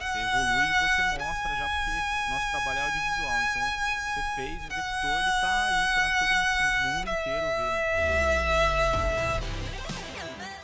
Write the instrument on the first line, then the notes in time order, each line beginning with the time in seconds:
violin
0.00 F#5
1.19 G#5
4.70 F#5
7.05 E5